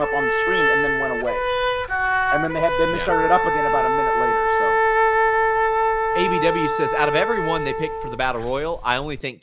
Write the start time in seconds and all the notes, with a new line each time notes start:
0.00 A4
1.26 B4
1.88 F#4
2.49 B4
3.08 A4